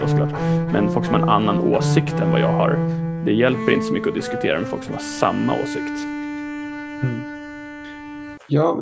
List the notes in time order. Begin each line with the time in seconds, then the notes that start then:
0.00 D3
0.36 E3
0.70 F3
1.05 E3
1.40 F3
1.77 D3
2.08 E3
3.49 A3
4.19 B3
4.53 C4
4.89 D4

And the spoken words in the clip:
då såklart. Men folk som har en annan åsikt än vad jag har. Det hjälper inte så mycket att diskutera med folk som har samma åsikt. Mm. Ja,